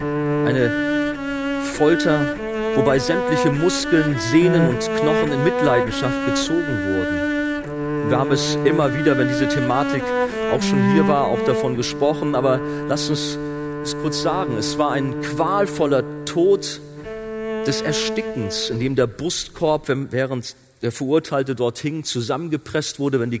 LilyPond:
\new Staff \with { instrumentName = "cello" } { \time 4/4 \tempo 4 = 102 d4 d'4 cis'4 d'4 | a4 b4 cis'8 d'8 e'8 e8 | a4 b4 cis'4 d'4~ | d'4 d2 d'4~ |
d'8 cis'8 b8 a8 g4 a4 | d1~ | d1~ | d4 a2. | }